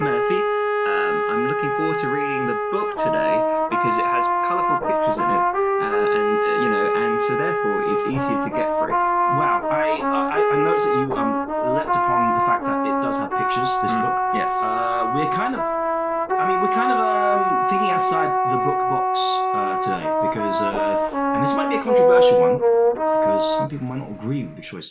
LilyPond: \new Staff \with { instrumentName = "trombone" } { \time 4/4 \tempo 4 = 81 gis'1 | dis'4 f'4. dis'8 f'8 g'8 | gis'2. cis'8 dis'8 | f'4 dis'8 cis'8 gis'4 cis'8 dis'8 |
f'4 cis'4 fis'2~ | fis'4 e'4 fis'2~ | fis'2. dis'8 e'8 | dis'8 cis'4 b4 ais8 dis'4 | }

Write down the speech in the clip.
Murphy. Um, I'm looking forward to reading the book today because it has colourful pictures in it, uh, and uh, you know, and so therefore it's easier to get through. Wow, I, I, I noticed that you, um, leapt upon the fact that it does have pictures, this Mm. book. Yes. Uh, we're kind of, I mean, we're kind of um, thinking outside the book box uh, today because, uh, and this might be a controversial one because some people might not agree with the choice